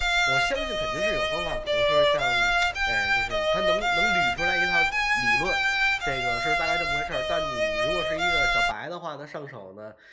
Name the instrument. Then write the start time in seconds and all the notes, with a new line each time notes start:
violin
0.00 F5
0.55 D#5
1.66 D5
2.18 F5
2.74 G5
3.30 D#5
3.80 F5
4.37 G5
4.91 G#5
5.44 G5
6.00 F5
7.11 D#5
8.18 F5